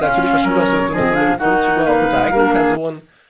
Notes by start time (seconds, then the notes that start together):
0.00 C#4 F4 F5
0.43 F#3 A#4 C#5
0.91 F3 C4 G#4 D#5
1.12 D4 F5
1.38 D#3 D#4 F#4 F#5
1.84 A#3 B4 F5
2.10 G#3
2.31 A#3 D4 A#4
2.54 G#4